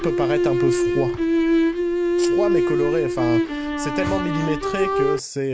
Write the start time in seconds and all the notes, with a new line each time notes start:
0.00 F4
1.17 E4
1.73 F4
3.17 E4
3.48 D4
4.60 G4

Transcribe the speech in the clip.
peut paraître un peu froid, froid mais coloré. Enfin, c'est tellement millimétré que c'est